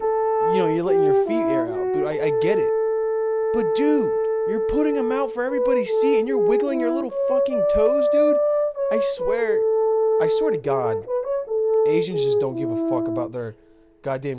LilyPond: \new Staff \with { instrumentName = "horn" } { \time 4/4 \tempo 4 = 144 a'2 g'4 e'4 | fis'4 a'2.~ | a'1~ | a'4 b'4 a'4 gis'4 |
e'4 cis''4 d''2~ | d''4 cis''4 b'8 a'4.~ | a'4. gis'8 a'8 b'8 cis''8 a'8~ | a'4 gis'4 e'2 | }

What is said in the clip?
You know, you're letting your feet air out. But I, I get it. But dude, you're putting them out for everybody to see, and you're wiggling your little fucking toes, dude. I swear, I swear to God, Asians just don't give a fuck about their goddamn